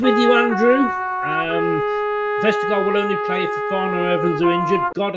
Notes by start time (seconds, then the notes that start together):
0.03 G#4
0.49 F#4
1.49 G#4
4.42 F4